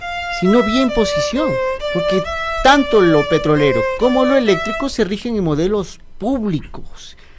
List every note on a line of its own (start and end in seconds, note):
0.00 0.44 F5
0.44 0.88 E5
0.88 1.32 D5
1.35 1.79 C5
1.80 2.24 D5
2.24 2.65 E5
2.65 3.54 D5
3.54 3.99 C5
4.00 4.44 D5
4.45 4.90 E5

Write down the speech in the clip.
sino vía imposición, porque tanto lo petrolero como lo eléctrico se rigen en modelos públicos.